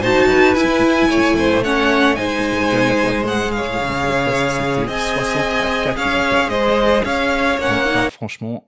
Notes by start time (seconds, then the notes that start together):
0.00 D#4 F#4 C5 A5
0.27 B4
0.54 E4 G#5
1.09 A3 C#5
1.38 C5
1.63 C#4 C#5 F#5
2.15 G#3 D#4 C5 G#5
3.26 G#4 F#5
3.51 C#5 F5
3.80 C#3
4.87 C4 D#5 G#5
5.96 C#4 C#5 F5
6.48 G#3 C5 D#5
7.04 C#4 C#5 F5
7.57 A#3 C#4 F#5
7.85 D#4